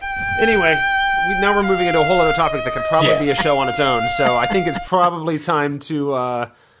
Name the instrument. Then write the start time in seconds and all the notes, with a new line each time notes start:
violin
0.00 G5
1.62 F5
2.41 D#5
3.25 F5